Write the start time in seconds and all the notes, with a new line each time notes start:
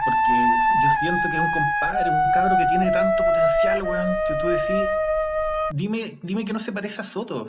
0.00 A5
0.96 G#5
1.91 F#5
2.84 E5
3.82 D#5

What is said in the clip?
Porque yo siento que es un compadre, un cabro que tiene tanto potencial, weón, que tú decís, dime, dime que no se parece a Soto.